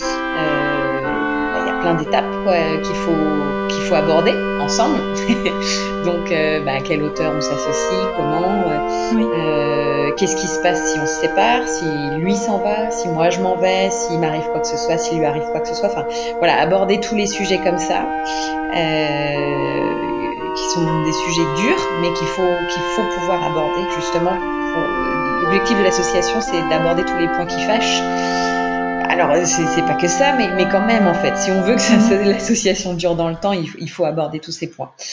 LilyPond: <<
  \new Staff \with { instrumentName = "flute" } { \time 4/4 \tempo 4 = 59 c''2 d''2~ | d''2. dis''4 | f''4 d''4 g''2 | f''1~ |
f''4 g''4. gis''8 ais''4~ | ais''2 a''2~ | a''4 g''2 f''4~ | f''4 g''4 d''4 e''4 | }
  \new Staff \with { instrumentName = "oboe" } { \time 4/4 g'4 fis'4 b'2~ | b'2. c''4~ | c''4 ais'2.~ | ais'1~ |
ais'1~ | ais'8 c''2.~ c''8 | d''2 c''8 g'8 a'4~ | a'4 g'2. | }
  \new Staff \with { instrumentName = "clarinet" } { \time 4/4 e'4 d'8 c'8 g'2~ | g'1 | f'2 dis'2 | d'1~ |
d'4 dis'2 f'4 | fis'4 g'4 f'2~ | f'2 e'4 c'4~ | c'2 b4 g4 | }
  \new Staff \with { instrumentName = "bassoon" } { \time 4/4 c'4 a4 g2~ | g2. c'8 ais8 | a4 ais4 dis2 | ais1~ |
ais4 dis'2 d'4 | dis'4 e'4 f'4. e'8 | d'8 c'8 ais4 c'4 f4~ | f4 e8 f8 g4 c4 | }
>>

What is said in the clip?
euh, bah, il y a plein d'étapes quoi qu'il faut qu'il faut aborder ensemble. Donc, euh, bah, à quelle hauteur on s'associe, comment, euh, qu'est-ce qui se passe si on se sépare, si lui s'en va, si moi je m'en vais, s'il m'arrive quoi que ce soit, s'il lui arrive quoi que ce soit. Enfin, voilà, aborder tous les sujets comme ça, qui sont des sujets durs, mais qu'il faut qu'il faut pouvoir aborder justement. L'objectif de l'association, c'est d'aborder tous les points qui fâchent alors, euh, c'est pas que ça, mais, mais quand même, en fait, si on veut que mmh l'association dure dans le temps, il, il, faut aborder tous ces points.